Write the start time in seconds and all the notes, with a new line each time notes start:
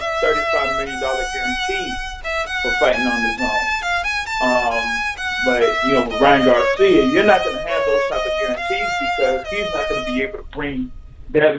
0.00 E5
0.86 F#5
2.24 E5
2.46 F#5
2.92 G#5
3.38 A5
3.82 F5
4.03 G#5
4.26 A5
4.71 G#5
5.17 F#5
5.61 E5
6.10 D#5
6.55 C#5
6.76 D#5
7.68 C#5
8.11 D#5
8.57 F5
9.44 D#5